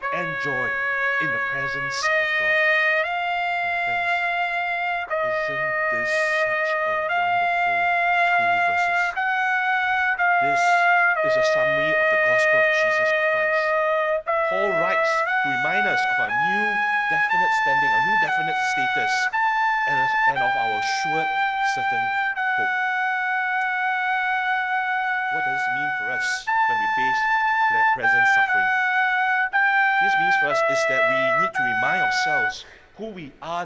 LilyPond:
\new Staff \with { instrumentName = "trumpet" } { \time 4/4 \tempo 4 = 59 cis''2 dis''4 f''4~ | f''4 dis''2 f''4~ | f''4 fis''4 f''4 dis''4~ | dis''2 e''4 fis''4 |
gis''4 a''4 fis''4 a''4 | g''2 fis''2~ | fis''2 a''4. g''8 | fis''4 g''4 e''4 fis''4 | }